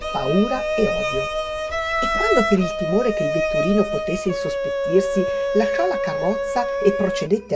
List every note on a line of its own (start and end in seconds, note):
0.01 1.71 D#5
1.71 2.56 E5
2.59 4.28 D#5
4.28 7.27 C#5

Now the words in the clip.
paura e odio. E quando per il timore che il vetturino potesse insospettirsi lasciò la carrozza e procedette